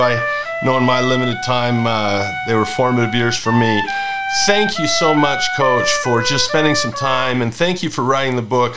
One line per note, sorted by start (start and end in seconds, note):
0.00 0.44 D5
0.44 1.31 E5
1.31 3.39 F#5
3.44 3.86 A5
3.86 4.74 G5
4.74 5.16 E5
5.16 5.60 F#5
5.60 6.04 D5
6.04 6.47 B4
6.48 6.92 D5
6.92 7.36 C#5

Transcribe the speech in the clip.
I know in my limited time, uh, they were formative years for me. Thank you so much, Coach, for just spending some time, and thank you for writing the book.